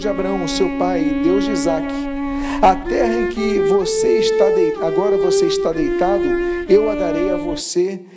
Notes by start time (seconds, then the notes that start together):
0.00 C#4
2.85 F4
3.35 G4
3.81 A4
4.75 G4
5.73 F4
6.67 D4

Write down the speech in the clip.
de Abraão, seu pai, e Deus de Isaque. A terra em que você está agora você está deitado, eu a darei a você